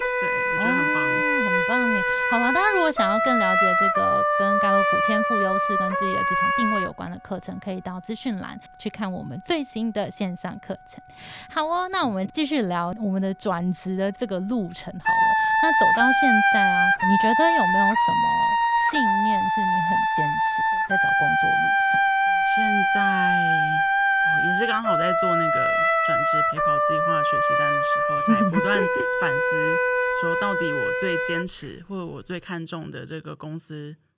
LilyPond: \new Staff \with { instrumentName = "trumpet" } { \time 4/4 \tempo 4 = 61 b'2. e''4 | d''2 cis''4 fis''4~ | fis''1~ | fis''2.~ fis''16 a''8.~ |
a''16 g''4 a''4 ais''4 a''8.~ | a''4~ a''16 g''2~ g''8.~ | g''4~ g''16 e''4.~ e''16 d''4~ | d''4 b'2. | }